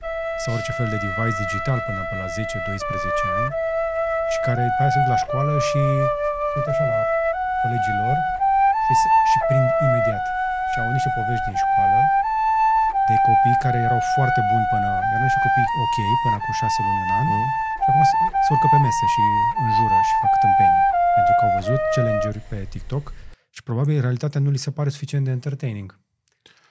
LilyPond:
\new Staff \with { instrumentName = "flute" } { \time 4/4 \tempo 4 = 86 e''1 | d''4 e''4. fis''4 d''8~ | d''4. e''4 fis''4. | g''8 a''4 e''4 fis''4.~ |
fis''8 g''4 a''4 g''4 fis''8~ | fis''4. g''4 ais''4 a''8~ | a''4. g''8 a''16 g''16 a''8 ais''4 | a''4 g''4 f''4 dis''4 | }